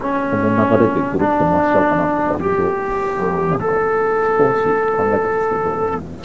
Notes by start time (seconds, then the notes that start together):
0.01 C#4
1.18 D4
2.39 G4
3.59 A4